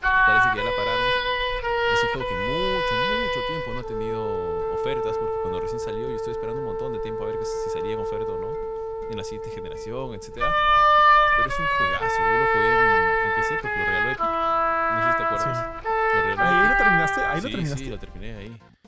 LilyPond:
\new Staff \with { instrumentName = "oboe" } { \time 4/4 \tempo 4 = 110 fis'4 b'2 ais'4 | b'2. a'4~ | a'1~ | a'1~ |
a'2. d''4~ | d''4 cis''4 a'2~ | a'4 gis'4 e'2~ | e'4 a'4 g'2 | }